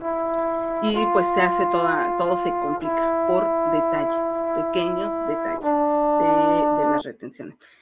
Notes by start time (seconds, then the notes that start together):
0.00 E4
0.94 F4
2.81 E4
5.61 D4